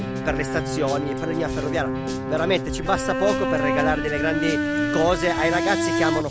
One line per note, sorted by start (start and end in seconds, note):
0.00 2.83 C3
2.85 3.94 C4
3.94 5.07 D4
5.09 6.22 E4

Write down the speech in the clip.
per le stazioni e per la linea ferroviaria. Veramente ci basta poco per regalare delle grandi cose ai ragazzi che amano